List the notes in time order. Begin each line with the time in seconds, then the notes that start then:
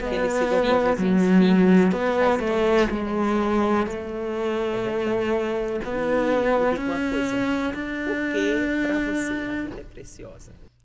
0.00 B3
0.97 F#3
1.91 B3
2.39 A3
2.90 G#3
3.86 A3
5.84 B3
6.76 C#4
7.73 D4